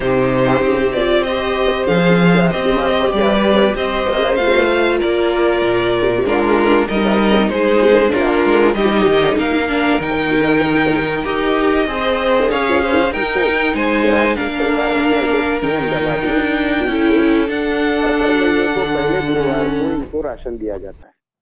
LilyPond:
<<
  \new Staff \with { instrumentName = "violin" } { \time 4/4 \tempo 4 = 96 c''4. d''8 dis''4 f''4 | dis''4 d''4 dis''4 f''4 | d''2 ais'4 dis''4 | c''4 ais'4 dis''4 f''4 |
g''2 dis''2 | f''4 g''4 gis''4 f''4~ | f''4 g''2. | fis''1 | }
  \new Staff \with { instrumentName = "violin" } { \time 4/4 g'2 c''2~ | c''4 b'4 c''2 | ais'2 f'4 ais'4 | gis'4 f'4 g'4 ais'4~ |
ais'2. c''4 | cis''8 c''8 ais'4 c''4 ais'4~ | ais'2. a'4~ | a'1 | }
  \new Staff \with { instrumentName = "viola" } { \time 4/4 dis'4. f'8 g'4 gis'4 | g'2. f'4~ | f'2 d'4 dis'4~ | dis'4 d'4 dis'4. d'8 |
dis'2 g'4 gis'4~ | gis'4 dis'2 d'4~ | d'4 dis'2 e'4 | d'2. cis'4 | }
  \new Staff \with { instrumentName = "cello" } { \time 4/4 c4 c'2 f4 | c'4 g4 c'8 ais8 a4 | ais4 ais,4 gis4 g4 | gis4 ais8 gis8 g8 dis8 ais4 |
dis2 dis'4 c'4 | cis'4 dis'4 gis4 ais4~ | ais4 dis4 d'4 cis'4 | d'2 d2 | }
>>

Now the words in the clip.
जी। काम नहीं है। जी। बच्चे तीन चार बीमार पड़ गया हस्बैंड पैरालाइज है। कोई बेवा हो गई किसी का हस्बैंड गुजर गया तो वो कैसे खाएगी? उसका गुजारा कैसे चलेगा? जी। तो ऐसे 84 हम्म, चौरासी परिवार हमने अडोप्ट किए अहमदाबाद में। ढूंढ के और हर महीने को पहले गुरुवार को इनको राशन दिया जाता है।